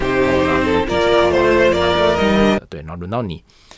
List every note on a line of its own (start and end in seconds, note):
0.00 0.42 C3
0.00 0.86 D#4
0.00 0.64 G4
0.00 0.88 C5
0.43 0.86 C4
0.65 0.86 A4
0.86 1.29 A#3
0.86 2.17 F4
0.86 1.31 A#4
0.86 1.31 D5
1.29 1.72 A3
1.29 1.72 C5
1.29 1.74 C5
1.72 1.94 A#3
1.72 2.58 A#4
1.72 2.15 D5
1.96 2.18 A3
2.15 2.58 G3
2.15 2.39 D#4
2.15 2.58 D#5
2.40 2.58 D4